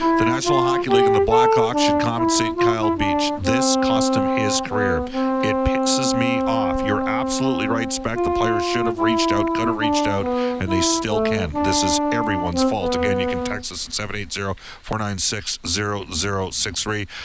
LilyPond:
\new Staff \with { instrumentName = "saxophone" } { \time 4/4 \tempo 4 = 141 e'4 f'4 g'4 a'4 | d'4 e'4 f'8 e'8 d'4 | c'2. b4 | c'1~ |
c'2. f'4~ | f'4 e'2 d'4 | b4 e'4 a4 d'4~ | d'4. c'8 b2 | }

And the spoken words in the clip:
The National Hockey League and the Blackhawks should compensate Kyle Beach. This cost him his career. It pisses me off. You're absolutely right, Spec. The players should have reached out, could have reached out, and they still can. This is everyone's fault. Again, you can text us at 780 496 0063.